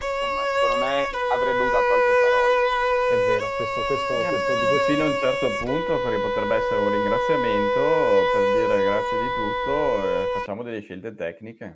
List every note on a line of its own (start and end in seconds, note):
0.01 1.13 C#5
1.13 3.39 B4
3.39 5.66 C#5
5.66 10.46 B4